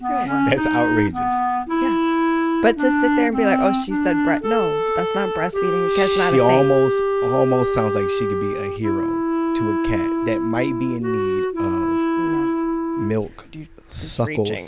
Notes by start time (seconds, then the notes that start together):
0.00 B3
0.25 C#4
0.54 D#4
1.11 B3
1.66 E4
2.75 D4
3.30 C4
3.86 D4
4.41 A4
5.52 G4
8.80 E4
11.00 F#4
11.53 E4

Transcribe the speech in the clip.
Ew, uh, That's outrageous. yeah. But to sit there and be like, oh, she said breast. No, that's not breastfeeding. A cat's not a she almost almost sounds like she could be a hero to a cat that might be in need of no, milk suckle reaching.